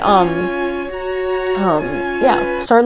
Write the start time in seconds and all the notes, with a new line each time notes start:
0.00 C#4 F4 C#5 G#5
0.88 F#4 A#5
1.78 C#4 F4 G#5
2.21 B4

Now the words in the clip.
um um yeah, start